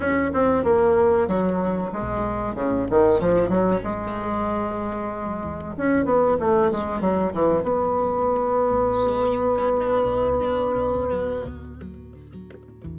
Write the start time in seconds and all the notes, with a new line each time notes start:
0.00 C#4
0.33 C4
0.64 A#3
1.27 F#3
1.92 G#3
2.54 C#3
2.90 D#3
3.20 F3
3.48 F#3
3.83 G#3
5.77 C#4
6.05 B3
6.39 A3
6.71 G#3
7.01 F#3
7.33 E3
7.62 B3